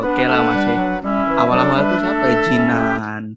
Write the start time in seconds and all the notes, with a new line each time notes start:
0.00 B3 D4 B4 F#5
0.26 A3
0.53 G3
0.75 F#3
1.00 G3 C#4 E4 E5
1.26 E3
1.49 F#3 D4 A4 D5
1.74 G3 B4 E5
2.00 A3 A4
2.49 A2 C#4
2.76 G4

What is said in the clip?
oke lah masih awal-awal tuh siapa ya Jinan